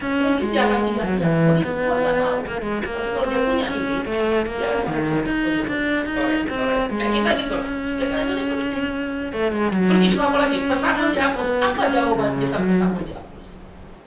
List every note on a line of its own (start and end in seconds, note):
0.01 0.41 C#4
0.41 1.02 G#3
1.02 1.21 F#3
1.21 1.61 E3
1.64 2.45 B3
2.46 2.61 A#3
2.61 2.82 G#3
2.85 3.24 A#3
3.24 3.64 C4
3.67 4.05 C#4
4.05 4.45 A3
4.46 4.86 A#3
4.87 5.26 D#3
5.26 5.66 D#4
5.67 6.05 D4
6.05 6.46 D#4
6.49 6.90 C4
6.90 7.30 G#3
7.32 9.32 C#4
9.32 9.52 A3
9.52 9.71 G#3
9.71 10.12 F#3
10.14 10.95 C#4
10.95 11.15 D4
11.18 11.34 C#4
11.34 11.75 B3
11.77 12.15 C#4
12.15 12.56 C#3
12.57 12.97 F#3